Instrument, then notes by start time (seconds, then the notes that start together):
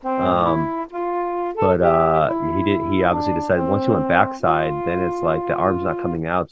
saxophone
0.03 C4
0.42 E4
0.89 F4
1.54 A4
1.78 G4
2.23 E4
3.08 D4
3.52 C4
4.40 F4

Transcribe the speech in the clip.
Um, but uh, he did. He obviously decided once he went backside, then it's like the arm's not coming out,